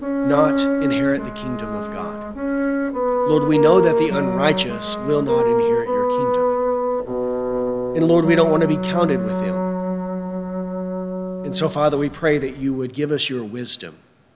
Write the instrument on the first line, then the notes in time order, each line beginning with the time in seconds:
bassoon
0.00 C#4
1.16 G#3
2.34 C#4
2.92 B3
3.51 A#3
4.09 F#3
4.67 G#3
5.26 A#3
5.84 B3
7.05 B2
8.22 F#3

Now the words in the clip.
not inherit the kingdom of God. Lord, we know that the unrighteous will not inherit your kingdom. And Lord, we don't want to be counted with them. And so, Father, we pray that you would give us your wisdom.